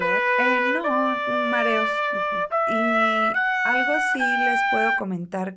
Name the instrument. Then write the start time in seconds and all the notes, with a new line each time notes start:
trumpet
0.00 B4
0.83 D5
2.50 E5
3.34 F#5
4.18 G5